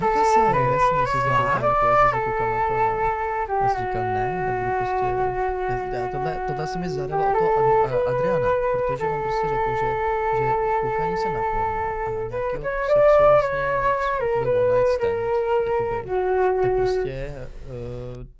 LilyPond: \new Staff \with { instrumentName = "flute" } { \time 4/4 \tempo 4 = 112 a'4 b'4 cis''4 d''4 | a'2~ a'8 g'8 fis'4~ | fis'1~ | fis'4~ fis'16 g'8 a'4 b'4~ b'16~ |
b'8. a'2.~ a'16~ | a'2. b'8 cis''8 | d''4 cis''4. ais'8 b'4 | ais'2 fis'2 | }